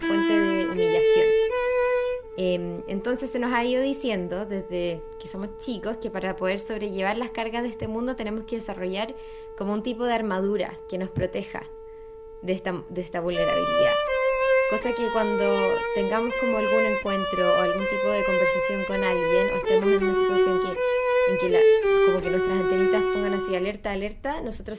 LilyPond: \new Staff \with { instrumentName = "violin" } { \time 4/4 \tempo 4 = 81 e'4 a'4 b'4 a'4~ | a'1~ | a'1~ | a'1~ |
a'2 d''4 c''4 | ais'2 c''4 d''4 | c''4. b'4 a'16 g'16 fis'4 | b'4 a'8 g'8 fis'2 | }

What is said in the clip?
fuente de humillación. Em, entonces se nos ha ido diciendo desde que somos chicos que para poder sobrellevar las cargas de este mundo tenemos que desarrollar como un tipo de armadura que nos proteja de esta vulnerabilidad. Cosa que cuando tengamos como algún encuentro o algún tipo de conversación con alguien o estemos en una situación que, en que la, como que nuestras antenitas pongan así alerta, alerta, nosotros